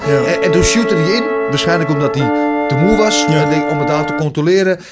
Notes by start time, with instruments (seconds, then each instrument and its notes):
0.00 tuba A3, trombone C#4, horn A4, trumpet E5
2.17 tuba D4, trombone D4, trumpet F5